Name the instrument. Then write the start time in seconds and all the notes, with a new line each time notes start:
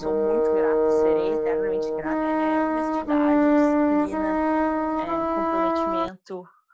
bassoon
0.00 D#3
2.03 D#4
3.06 D4
4.11 D#4
5.07 E4